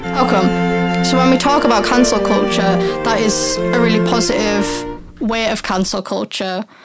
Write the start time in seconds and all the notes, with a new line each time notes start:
0.00 F3 C4 A4 F5
1.42 A#3 F4 D5
1.78 A3
2.14 G3 G4
2.50 F3
2.85 D#3 C5
3.52 F3 A3 F4
4.23 A#2 D4 A#4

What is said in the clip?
outcome. So when we talk about cancel culture, that is a really positive way of cancel culture.